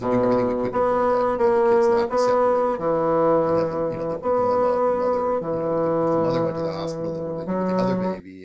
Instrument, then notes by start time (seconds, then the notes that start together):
bassoon
0.01 B2
0.72 B3
1.38 A#3
2.09 B3
2.78 E3
4.22 B3
5.41 E3
7.46 F#3